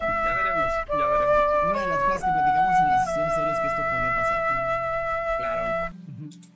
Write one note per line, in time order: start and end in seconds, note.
0.00 0.85 E5
0.88 1.74 D5
1.74 2.18 C#5
2.20 3.05 F#5
3.05 5.90 E5